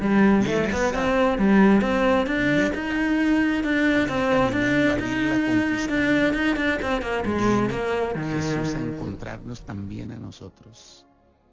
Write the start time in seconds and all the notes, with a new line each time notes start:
0.00 G3
0.46 A3
0.72 B3
0.94 C4
1.38 G3
1.81 C4
2.26 D4
2.74 D#4
3.63 D4
4.08 C4
4.52 D4
4.99 D#4
5.89 D4
6.33 D#4
6.56 D4
6.82 C4
7.01 A#3
7.25 G#3
7.69 A#3
8.14 D#3